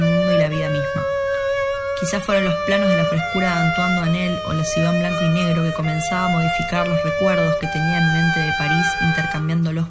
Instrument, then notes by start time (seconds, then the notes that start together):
violin
0.00 D5
0.50 C#5
2.28 D5
3.17 F5
4.03 D#5
5.83 F5
6.74 D5
7.62 G5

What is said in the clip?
mundo y la vida misma. Quizás fueron los planos de la frescura de Antoine Duanel o la ciudad en blanco y negro que comenzaba a modificar los recuerdos que tenía en mi mente de París intercambiándolos